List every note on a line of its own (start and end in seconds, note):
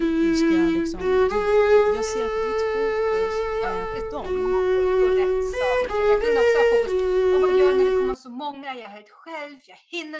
0.00 0.96 E4
1.00 1.30 F#4
1.30 1.95 G#4
1.95 4.23 A4
4.25 5.53 F#4
5.53 5.85 B4
5.89 6.21 G#4
6.21 6.86 A#4
6.86 8.14 F#4